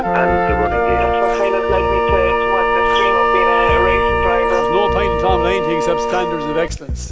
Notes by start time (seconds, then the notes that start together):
0.00 F3 F4 A4 F5
0.70 A#3 D5
1.38 A#5